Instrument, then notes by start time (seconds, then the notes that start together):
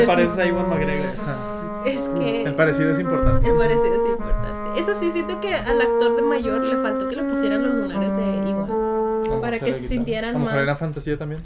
bassoon
0.00 G#3
0.39 F#3
1.16 G#3
1.91 C#3
2.64 C#4
3.02 C4
3.42 A#3
4.18 G#3
5.65 A#3
6.41 C4
7.14 C#4
7.93 G3
8.67 A3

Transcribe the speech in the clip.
te sí. pareces a Iwan McGregor. Es que. El parecido es importante. El parecido es importante. Eso sí, siento que al actor de mayor le faltó que le pusieran los lunares de Iwan. Para que se quitaron. sintieran A lo mejor más- era fantasía también.